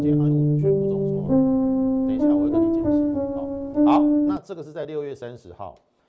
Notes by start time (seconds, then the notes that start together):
0.00 D3
0.61 G3
1.28 C4
2.19 D4
2.52 E4
2.84 D4
3.13 C#4
3.74 D4